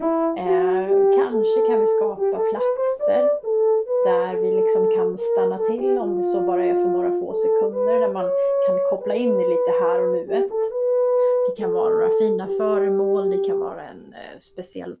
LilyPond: \new Staff \with { instrumentName = "horn" } { \time 4/4 \tempo 4 = 140 e'4 fis'4 g'4 a'4~ | a'4 g'8 a'8 b'8 c''8 d''4 | a'4 b'4 a'2 | ais'4 a'8 g'8 f'2~ |
f'4 a'4 b'4 cis''4~ | cis''4 b'2. | g'8 a'8 b'2 a'4~ | a'4 g'2. | }